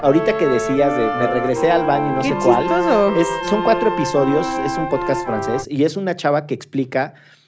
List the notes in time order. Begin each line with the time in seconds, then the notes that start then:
0.00 A3 A4 C#5 E5
0.76 D4 D5 F5
1.15 C4
1.50 A#3 E4 C5 G5
1.90 A3
2.25 G3 F4 A5
2.64 F3
3.02 E3 G4 A#5
3.39 F3 F4 A5
4.12 C4 E4 G5
4.87 F4 A5
5.23 E4 G4 G5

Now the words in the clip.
Ahorita que decías de me regresé al baño y no Qué sé cuál. Es, son cuatro episodios, es un podcast francés y es una chava que explica